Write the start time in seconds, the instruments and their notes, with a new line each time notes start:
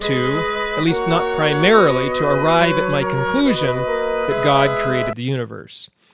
0.00 bassoon G#3, clarinet G#4, oboe B4, flute D#5
0.85 bassoon A#3, clarinet F#4, oboe C#5, flute F#5
1.70 bassoon B3, flute D#5
2.15 oboe B4
2.56 bassoon F#3, flute C#5
2.99 oboe A#4
3.42 bassoon B3, oboe B4, flute D#5
3.85 bassoon A#3
4.27 bassoon G#3, clarinet G#4, flute E5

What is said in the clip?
2 at least not primarily, to arrive at my conclusion that God created the universe.